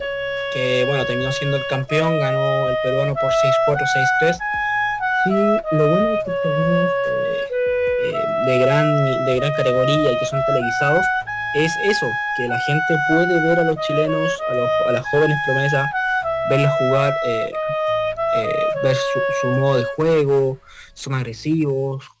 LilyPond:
\new Staff \with { instrumentName = "clarinet" } { \time 4/4 \tempo 4 = 96 cis''2. dis''4~ | dis''4 e''4 fis''4 gis''4 | fis''8 e''8 dis''4 cis''2 | b'4 e''2 dis''4~ |
dis''8 e''8 fis''4 gis''2 | fis''2 dis''8 cis''8 dis''4 | gis''4. fis''8 e''2 | dis''4 e''8 dis''8 cis''2 | }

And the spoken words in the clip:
que bueno, terminó siendo el campeón, ganó el peruano por 6-4, 6-3. Sí, lo bueno de estos torneos eh, eh, de, gran, de gran categoría y que son televisados es eso, que la gente puede ver a los chilenos, a, los, a las jóvenes promesas, verles jugar, ver su, su, modo de juego, son agresivos,